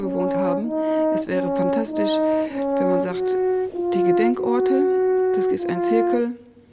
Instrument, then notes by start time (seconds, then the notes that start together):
horn
0.00 C#4
0.61 D#4
1.24 C#4
1.85 D#4
2.47 C#4
3.07 F#4
3.73 F4
4.35 F#4
5.57 F4